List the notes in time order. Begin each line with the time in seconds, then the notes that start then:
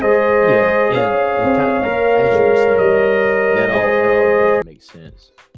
0.00 G#3 G#4 C5 D#5
0.92 C#4 C#5 F5
1.43 C4
1.83 A#3 A#4
2.31 G#3
2.77 G3 D#5
3.71 G#3 G#4 C5